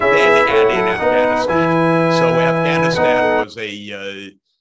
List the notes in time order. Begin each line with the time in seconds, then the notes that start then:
0.00 C#4 E4 G#4 E5
0.24 B3
0.48 A3 C#5 F#5
0.71 F#3 A4
0.98 B3 D#4 B4
1.47 E3 E4 G#5
2.95 B3 D#4 F#5
3.20 A4